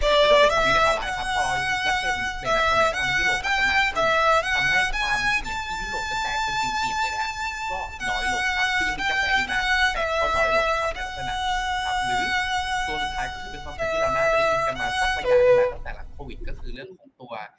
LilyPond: \new Staff \with { instrumentName = "violin" } { \time 4/4 \tempo 4 = 122 d''4 e''4 fis''2~ | fis''4 e''4 fis''4 g''4 | e''4 fis''4 gis''4 a''4~ | a''1~ |
a''16 fis''2 g''4 fis''8.~ | fis''16 e''2 fis''4.~ fis''16~ | fis''1 | e''2 fis''4 b'4 | }